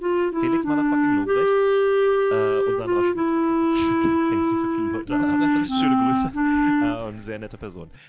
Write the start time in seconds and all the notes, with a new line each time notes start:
0.00 F4
0.32 E4
0.63 D4
1.25 G4
2.84 F4
3.14 E4
5.07 D4
5.66 C4
6.32 D4